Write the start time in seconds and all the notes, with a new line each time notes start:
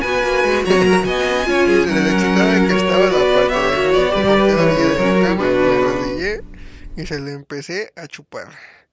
0.00 B3 F#4 B4 G#5
0.23 A#3
0.43 G#3
0.64 F#3 C#5 A#5
0.84 A#4
1.05 B3 D#5 G#5
1.45 C#4 F4 C#5
1.67 G#4
1.87 F#3 C#4 A#4 F#5
2.69 F#4 C#5
3.10 B3 B4 D5
3.48 G4 C#5 E5
3.73 A#3 F#4
3.93 B3 D5
4.09 G3 G4 B4
4.26 A#4
4.35 B4
4.55 E3 C#5
4.75 C#3 E4
4.96 F#3 C#4 A#4
5.15 F#4
5.26 E4
5.37 B2 D4 F#4 B4